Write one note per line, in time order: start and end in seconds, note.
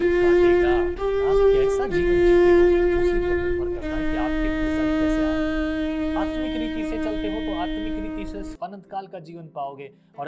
0.00 0.95 F4
0.97 1.90 G4
1.90 3.80 F4
3.80 8.55 D#4